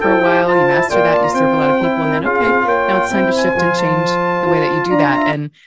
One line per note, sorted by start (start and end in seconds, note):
0.00 0.44 E4
0.00 0.22 A4
0.00 0.89 C5
0.00 0.44 G5
0.23 0.45 G4
0.44 0.88 F4
0.44 0.70 F4
0.44 0.90 A5
0.70 0.90 E4
0.89 1.33 A#3
0.89 1.79 F4
0.89 1.32 D5
0.89 1.12 G5
1.12 1.23 A5
1.23 1.34 A#5
1.32 2.21 C4
1.32 1.98 C5
1.32 2.23 G5
1.82 2.25 E4
2.01 2.22 A#4
2.21 2.43 C#4
2.21 3.10 F4
2.21 2.64 G#4
2.21 2.68 F5
2.45 2.65 C4
2.64 3.09 A#3
2.64 3.09 C#5
2.64 3.34 G5
3.09 3.54 C4
3.09 3.55 E4
3.09 4.88 C5
3.35 3.77 G#5
3.55 4.44 F3
3.55 5.33 F4
3.77 4.88 A5
4.45 4.89 F4
4.89 5.33 D4
4.89 5.12 D5
4.89 5.33 A#5
5.15 5.33 E5